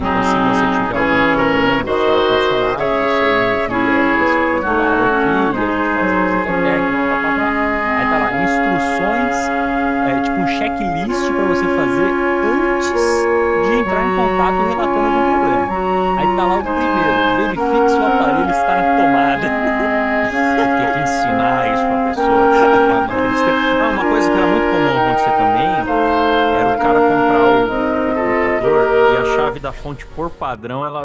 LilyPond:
<<
  \new Staff \with { instrumentName = "flute" } { \time 4/4 \tempo 4 = 65 gis'4 cis''4 dis''4 e''4 | cis''2 c''4 cis''4 | dis''4 f''2. | gis''2. ais''4 |
gis''4 ais''4 gis''4 fis''4 | f''4 dis''4 f''2 | g''4 gis''2 g''4 | f''2 dis''2 | }
  \new Staff \with { instrumentName = "oboe" } { \time 4/4 dis'4 gis'8 ais'8 c''4 cis''4 | gis'4 fis'4 gis'2~ | gis'1 | cis''1~ |
cis''2 c''4 ais'4 | gis'1 | ais'4 c''4 ais'2 | c''4 ais'4. a'8 ais'4 | }
  \new Staff \with { instrumentName = "clarinet" } { \time 4/4 c'4 cis'4 fis'4 gis'4 | e'4 dis'8 cis'8 dis'4 cis'4~ | cis'8 c'8 cis'2. | f'2. fis'4 |
f'4 fis'8 f'8 dis'4 cis'4~ | cis'4 c'4 cis'4 c'4 | cis'4 dis'4 f'4 dis'4~ | dis'4 d'4 dis'8 f'8 g'4 | }
  \new Staff \with { instrumentName = "bassoon" } { \time 4/4 fis4 e4 dis4 cis4 | cis'8 b8 a4 gis8 fis8 f8 cis8 | gis4 cis2. | cis'2 ais4 fis4 |
cis'4 fis4 gis4 ais8 c'8 | cis'4 gis4 cis'4 c'4 | ais4 c'4 d'4 dis'4 | a4 ais4 c'4 ais4 | }
>>